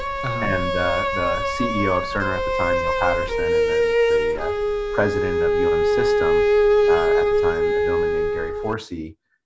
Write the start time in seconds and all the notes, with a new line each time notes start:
0.00 C#5
2.20 C5
3.28 A#4
4.38 G#4